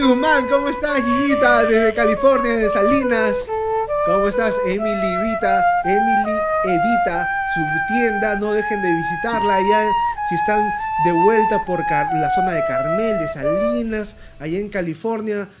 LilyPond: \new Staff \with { instrumentName = "flute" } { \time 4/4 \tempo 4 = 139 b'2 cis''4 d''4 | e''8 d''8 cis''4 d''4 b'4 | a'4 d''4 b'4 e''4~ | e''8 f''4 g''4 dis''4 f''8~ |
f''8 g''2. gis''8~ | gis''4. ais''2 gis''8~ | gis''4 a''2 gis''4 | fis''4 e''2 d''4 | }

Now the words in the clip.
Guzmán, ¿cómo estás, Gigita? Desde California, desde Salinas. ¿Cómo estás, Emily Evita? Emily Evita, su tienda, no dejen de visitarla allá. Si están de vuelta por Car- la zona de Carmel, de Salinas, allá en California,